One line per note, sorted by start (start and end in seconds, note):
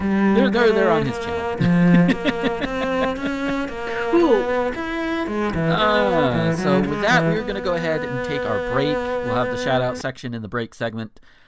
0.00 0.53 G3
0.54 1.05 A3
1.05 1.58 A#3
1.58 2.11 F3
2.11 2.63 A#3
2.64 3.16 C4
3.16 3.68 C#4
3.68 4.20 A#3
4.20 4.72 B3
4.74 5.27 E4
5.27 5.53 G#3
5.54 5.78 E3
5.78 6.31 B3
6.32 6.57 E3
6.57 6.84 F#3
6.85 7.10 G#3
7.10 7.36 E3
7.37 10.00 B3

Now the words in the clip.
they're they're they're on his channel. Cool. Uh, so with that, we're gonna go ahead and take our break. We'll have the shout out section in the break segment.